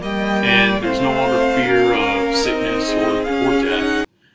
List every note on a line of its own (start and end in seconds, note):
0.00 0.80 G3
0.00 0.81 A#3
0.00 0.43 D#5
0.00 0.81 G5
0.43 0.83 D5
0.80 1.61 A3
0.80 1.64 C4
0.80 1.63 C5
0.80 2.43 F5
1.63 2.45 A#3
1.63 2.44 C#4
1.63 2.85 A#4
2.43 3.26 C4
2.43 3.25 D#4
2.43 3.23 D#5
2.85 4.05 G#4
3.23 3.67 C#4
3.23 4.05 C#4
3.23 3.64 F5
3.66 4.05 D#4
3.66 4.05 F#5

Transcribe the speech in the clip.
and there's no longer fear of sickness or or death.